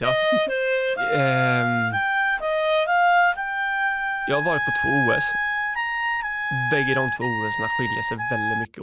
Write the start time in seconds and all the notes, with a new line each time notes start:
0.02 D#5
0.48 C5
0.96 F5
1.91 G5
2.40 D#5
2.87 F5
3.35 G5
4.31 G#5
5.75 A#5
6.22 G#5
7.20 A#5
8.17 G#5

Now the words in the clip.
ja. um, jag har varit på två OS. Bägge de två OS skiljer sig väldigt mycket